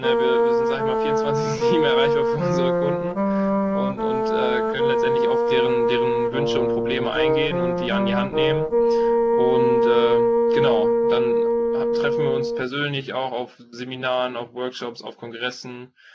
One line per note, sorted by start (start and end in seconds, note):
0.02 0.76 A#3
0.76 1.55 A3
1.59 2.38 A#3
2.38 3.14 F3
3.14 3.93 G3
3.96 4.75 A3
4.77 6.31 A#3
6.31 7.10 A#2
7.13 7.49 D#3
7.49 7.88 F3
7.88 8.28 G3
8.31 8.69 D#3
8.69 12.63 A#3